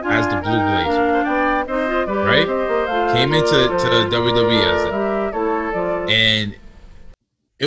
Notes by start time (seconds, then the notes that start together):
0.00 D4 F4 G#5
0.41 D#4 A#4 G5
0.82 A#3 D4 F5
1.13 C5
1.23 B3 D5 G5
1.66 C4 D#4 C5 D#5
1.87 F4
2.05 G3 G4 B4 D5
2.46 C4 C5 D#5
2.68 A#3
2.86 A3 F4 F5
3.27 A#3 A#4 D5
3.68 F3 A4 C5
4.10 A#3 A#4 D5
4.51 A3
4.90 G3 G4 E5
5.31 A3 E4 A4 C#5
5.72 F3 F4 D5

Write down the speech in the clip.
as the Blue Blazer, right? Came into to WWE as that, and it